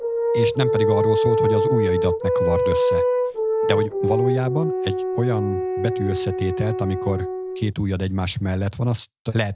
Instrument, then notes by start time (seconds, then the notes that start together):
horn
0.00 A#4
0.54 A4
2.20 B4
3.34 A4
3.90 G4
4.42 F#4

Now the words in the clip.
és nem pedig arról szólt, hogy az ujjaidat ne kavard össze. De hogy valójában egy olyan betű összetételt, amikor két ujjad egymás mellett van, azt lehet,